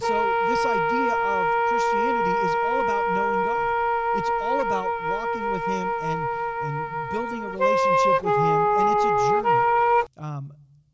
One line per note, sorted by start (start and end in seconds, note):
0.01 7.59 A#4
7.59 8.20 C5
8.23 9.42 G#4
9.42 10.04 A#4